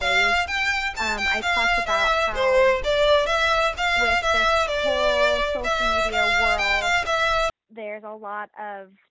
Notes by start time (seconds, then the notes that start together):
0.00 F5
0.47 G5
0.96 A5
1.17 G5
1.41 F5
1.86 E5
2.35 C5
2.84 D5
3.26 E5
3.77 F5
4.22 E5
4.67 D5
5.64 E5
6.12 F5
6.58 G5
6.81 F5
7.05 E5